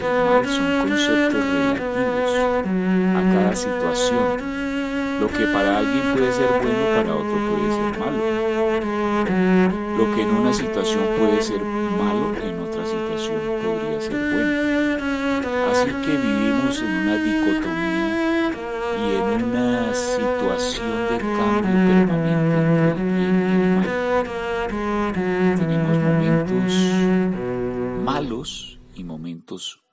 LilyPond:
\new Staff \with { instrumentName = "cello" } { \time 4/4 \tempo 4 = 68 b8 cis'8 d'8 cis'8 b4 fis4 | b4 cis'4 d'8 cis'8 b8 a8 | gis4 a4 gis8 fis8 gis4 | a4 gis4 a2 |
d'4 cis'8 b8 cis'4 dis'4 | e'4 ais4 b4. ais8 | gis8 fis8 e4 fis4 b8 ais8 | gis8 fis8 e4 fis4 b,4 | }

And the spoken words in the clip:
el mal son conceptos relativos a cada situación. Lo que para alguien puede ser bueno, para otro puede ser malo. Lo que en una situación puede ser malo, en otra situación podría ser bueno. Así que vivimos en una dicotomía y en una situación de cambio permanente entre el bien y el mal. Tenemos momentos malos y momentos